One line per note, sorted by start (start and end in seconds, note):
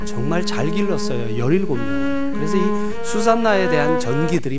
0.00 1.74 G#3
1.75 2.32 C#4
2.32 2.91 G#3
2.91 3.49 A#3
3.49 4.04 B3
4.04 4.33 A#3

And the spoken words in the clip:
정말 잘 길렀어요. 17명을. 그래서 이 수산나에 대한 전기들이